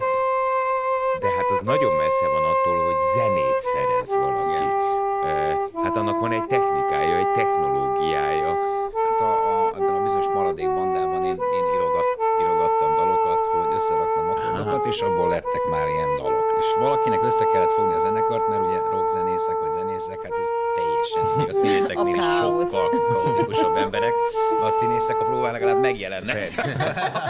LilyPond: \new Staff \with { instrumentName = "saxophone" } { \time 4/4 \tempo 4 = 74 c''4. b'8 c''2~ | c''8 b'8 g'2 e'4 | g'2. a'4 | g'4 fis'4 b'4 a'4~ |
a'2 gis'8 ais'8 b'4 | a'1~ | a'4 ais'4 a'8 g'8 f'4 | ais'4 a'8 ais'8 a'4. g'8 | }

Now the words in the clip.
de, de hát az nagyon messze van attól, hogy zenét szerez valaki. Igen. Hát annak van egy technikája, egy technológiája. Hát a, a, ebben a bizonyos maradék bandában én, én írogat, írogattam dalokat, hogy összeraktam akkordokat, és abból lettek már ilyen dalok. És valakinek össze kellett fogni a zenekart, mert ugye rockzenészek vagy zenészek, hát ez teljesen, még a színészeknél A is káosz. sokkal kaotikusabb emberek, de a színészek a próbán legalább megjelennek.